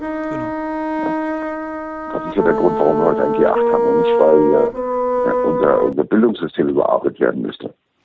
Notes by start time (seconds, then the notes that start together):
0.00 D#4
2.36 A3
3.52 A#3
4.73 B3